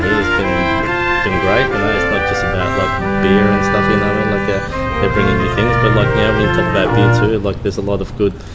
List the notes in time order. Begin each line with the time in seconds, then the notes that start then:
0.00 D4 F4 A4 F5
0.22 F4 A#4
0.41 C4 E4 C5 G5
0.84 F4 A5
1.28 E4 G4 G5
1.70 D4 A4 D5 F5
1.92 C4
2.12 B3 G4 G5
2.33 F5
2.57 C4 C5 E5
2.99 G3 B4 D5
4.69 C4 C5 D#5
4.91 A#3
5.14 A3 F4 F5
5.38 D#5
5.55 A#3 A#4 D5
6.01 D#3 G4 C5
6.41 F3 F4 A4
6.66 D#4
6.85 A#2 D4 F4 A#4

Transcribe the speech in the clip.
here has been been great. You know, it's not just about like beer and stuff. You know, what I mean? like uh, they're bringing new things. But like you know, when you talk about beer too, like there's a lot of good